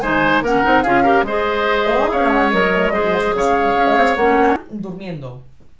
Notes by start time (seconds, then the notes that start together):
0.00 G#3 D#4 C5 G#5
0.41 A#3 C#4 A#4 F#5
0.63 C4 D#4
0.82 C#4 F4 G#4 F5
1.03 G4 A#4
1.22 G#3 G#4 C5 D#5
2.11 C#4 C#5 F5
2.30 F#5
2.51 F#3 A#4 D#5
2.90 G#3 G#4 C5
3.34 C#3 C#5 F5
3.75 C#4
3.96 C4
4.15 A#3 C#4 F#5